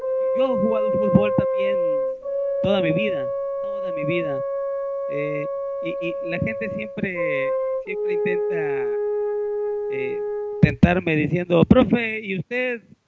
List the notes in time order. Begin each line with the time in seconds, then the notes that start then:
0.00 C5
2.22 C#5
7.14 C5
7.85 G#4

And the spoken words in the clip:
yo he jugado fútbol también toda mi vida, toda mi vida. Eh, y, la gente siempre, siempre intenta eh, tentarme diciendo, profe, ¿y usted